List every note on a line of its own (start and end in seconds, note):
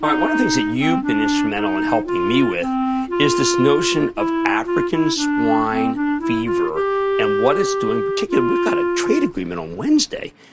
0.00 0.77 D#4
0.77 1.01 C4
1.01 1.53 D4
1.53 2.04 D#4
2.04 2.56 F4
2.59 3.08 C4
3.08 4.11 F4
4.15 4.64 E4
4.64 4.90 F4
4.90 5.15 E4
5.15 5.67 D4
5.69 5.94 C4
5.94 6.19 D4
6.19 6.44 E4
6.44 6.70 F4
6.73 8.28 G4
8.28 9.32 F4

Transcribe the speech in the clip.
All right, one of the things that you've been instrumental in helping me with is this notion of African swine fever and what it's doing. In particular, we've got a trade agreement on Wednesday